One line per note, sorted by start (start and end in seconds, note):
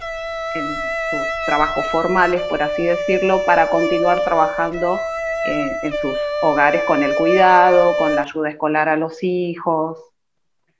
0.00 2.35 E5
2.36 4.71 D5
4.73 5.91 E5
5.91 8.24 D5